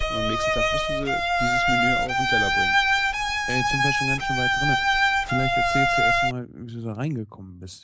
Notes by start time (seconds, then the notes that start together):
0.00 D#5
1.06 F5
2.08 G5
3.13 G#5
4.20 G5
5.28 F5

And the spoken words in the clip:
Und am nächsten Tag müssen sie dieses Menü auf den Teller bringen. Ey, jetzt sind wir schon ganz schön weit drinne. Vielleicht erzählst du erst mal, wie du da reingekommen bist.